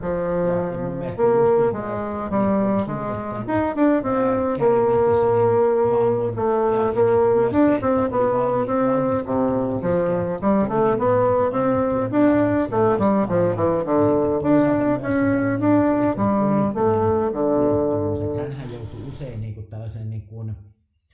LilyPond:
\new Staff \with { instrumentName = "bassoon" } { \time 4/4 \tempo 4 = 104 f2 ais4 gis4 | g4 gis4 dis'8 d'8 c'4 | ais2. a4 | ais4 d'8 c'8 b4 c'4 |
c4 f4 g8 a8 b4 | c'4 d'4 a8 g8 f8 e8 | d4 d'4 cis'4 d'4 | g4 a4 d2 | }